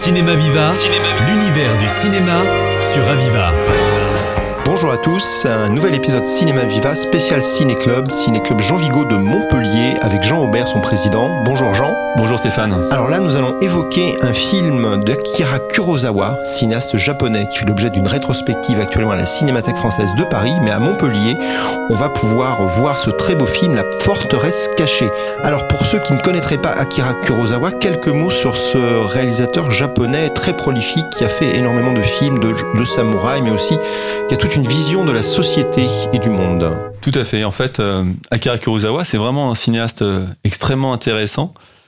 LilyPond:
<<
  \new Staff \with { instrumentName = "trumpet" } { \time 4/4 \tempo 4 = 52 dis''1 | cis''4 dis''2 f''4 | g''4 gis''4 g''4 dis''4~ | dis''2 f''2 |
fis''4 gis''4 fis''4 f''4 | dis''2 f''4 ais'4 | dis''2 fis''4 dis''4 | cis''4 b'4 ais'8 gis'4. | }
  \new Staff \with { instrumentName = "horn" } { \time 4/4 c''2 cis''4 c''4 | ais'8. gis'16 g'4 c''4 ais'4~ | ais'4 c''4 d''4 c''4~ | c''2 cis''2~ |
cis''4. c''8 ais'4 gis'8 cis''8~ | cis''4 c''4 cis''4 fis'4~ | fis'2. b'4~ | b'8 ais'4 gis'8 g'4 dis'4 | }
  \new Staff \with { instrumentName = "trombone" } { \time 4/4 gis'2 ais'4 gis'4 | f'4 dis'4 gis'8 g'8 f'4 | dis'2 d'4 g'4~ | g'4 gis'2. |
cis'8 dis'8 f'8 dis'8 cis'8 dis'8 f'4 | ais'4 gis'2 cis'4 | b2 cis'4 gis'4~ | gis'8 dis'4. cis'8 b4. | }
  \new Staff \with { instrumentName = "tuba" } { \time 4/4 gis2 g4 gis4 | ais4 c'2 d'4 | dis'4 c'4 b4 c'4~ | c'4 gis4 cis'4. c'8 |
ais4 f4 ais8 c'8 cis'4 | g4 gis4 cis4 fis4 | b2 ais4 gis8 fis8 | f8 g8 gis4 dis4 gis,4 | }
>>